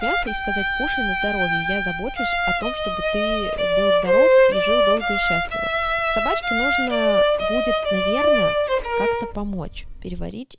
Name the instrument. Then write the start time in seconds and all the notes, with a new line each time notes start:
violin
0.00 F5
0.26 G5
2.15 F5
2.61 D#5
3.57 D5
4.05 C5
4.51 D5
5.00 F5
5.50 E5
6.42 F5
6.90 D5
7.39 D#5
7.84 D5
8.68 C5
8.83 A#4